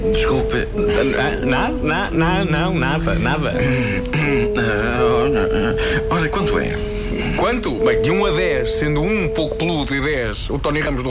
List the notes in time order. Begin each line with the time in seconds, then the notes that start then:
0.00 A3
0.72 G#3
1.40 B3
2.09 E3
3.51 B3
4.24 G#3
4.95 A3
6.36 G#3
7.76 A3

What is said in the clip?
Desculpe. Ah, Nada, na, na, não, nada, nada. Ah, Ora, quanto é? Quanto? Bem, de 1 a 10, sendo um pouco peludo e 10 o Tony Ramos do